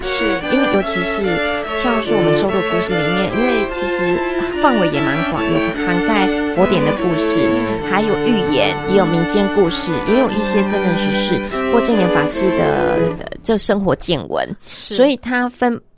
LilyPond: <<
  \new Staff \with { instrumentName = "violin" } { \time 4/4 \tempo 4 = 146 fis''4 g''4 e''4 f''4 | e''4 d''4 e''4 f''4 | g''4 a''2 ais''4 | a''8 g''8 a''8 g''8 fis''2 |
e''8 d''8 cis''2 fis''4~ | fis''1~ | fis''8 g''8 a''4 g''2 | e''4 d''4 c''4 b'4 | }
  \new Staff \with { instrumentName = "violin" } { \time 4/4 cis''4 d''4 e''4 d''4 | cis''4 a'4 cis''4 d''4 | c''2. d''4 | e''4 cis''4 a'2 |
b'4 a'2.~ | a'1 | b'4 c''4 b'2 | g'4 gis'4 a'4. gis'8 | }
  \new Staff \with { instrumentName = "viola" } { \time 4/4 fis'8 e'8 d'4 a'2~ | a'8 g'8 f'4 a'2 | g'4 f'2. | e'8 d'8 e'4 d'2 |
b4 e'2 d'4~ | d'1~ | d'1 | c'4 d'4 e'4 f'8 e'16 d'16 | }
  \new Staff \with { instrumentName = "cello" } { \time 4/4 ais4 b4 cis'4 d'4 | a4 d4 a4 d'4 | e'4 f'4 e'4 d'4 | cis'4 a4 d'2 |
gis4 a4 a,4 d4~ | d2 d'4. cis'8 | b8 a8 g2. | c'4 b4 a4 d8 e8 | }
>>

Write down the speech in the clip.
是因为尤其是像说我们收录的故事里面，因为其实啊范围也蛮广，有涵盖佛典的故事，嗯还有寓言，也有民间故事，也有一些真人实事或正言法师的呃这生活见闻，所以它分